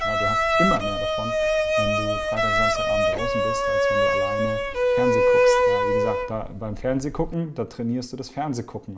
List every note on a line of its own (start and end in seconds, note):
0.00 0.79 E5
0.80 2.36 D#5
2.36 2.75 E5
2.75 3.14 D#5
3.18 4.74 C#5
4.74 6.32 B4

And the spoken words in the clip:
Ja, du hast immer mehr davon, wenn du Freitag, Samstagabend draußen bist, als wenn du alleine Fernseh guckst. Ja, wie gesagt, da, beim Fernsehgucken, da trainierst du das Fernsehgucken.